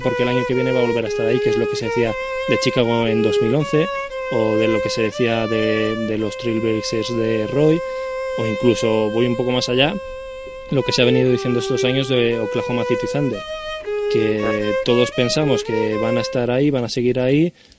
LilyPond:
\new Staff \with { instrumentName = "violin" } { \time 4/4 \tempo 4 = 117 b'4 ais'4 gis'4. ais'8 | c''4. ais'8 gis'4 cis''4 | c''2 d''2 | c''1~ |
c''1~ | c''4 b'8 a'8 g'2 | b'2 dis''4 gis'4 | cis''8 c''8 cis''8 dis''8 gis'8 ais'8 c''4 | }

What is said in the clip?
porque el año que viene va a volver a estar ahí, que es lo que se decía de Chicago en 2011 o de lo que se decía de, de los Trailblazers de Roy, o incluso voy un poco más allá, lo que se ha venido diciendo estos años de Oklahoma City Thunder, que todos pensamos que van a estar ahí, van a seguir ahí,